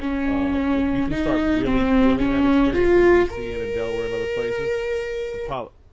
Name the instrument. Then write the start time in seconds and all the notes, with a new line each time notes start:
viola
0.00 C#4
1.11 D#4
1.65 C4
2.19 C#4
2.73 F4
3.29 A#4